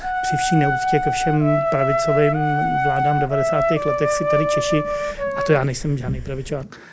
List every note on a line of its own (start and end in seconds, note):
0.00 1.40 F#5
1.40 2.33 E5
2.33 3.27 F#5
3.29 3.74 E5
3.74 5.15 D5
5.16 5.63 C#5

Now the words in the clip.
při vší neúctě ke všem pravicovým vládám v 90. letech si tady Češi, a to já nejsem žádný pravičák,